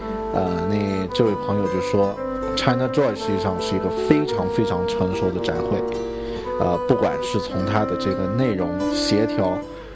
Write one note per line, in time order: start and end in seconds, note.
0.00 1.07 A3
1.08 2.15 B3
2.15 3.18 C4
3.18 4.25 A3
4.26 5.33 A#3
5.34 6.41 A#2
6.43 7.49 B3
7.49 8.56 C4
8.57 9.64 D4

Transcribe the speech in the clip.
呃，那这位朋友就说。China Joy 实际上是一个非常非常成熟的展会，呃，不管是从它的这个内容协调，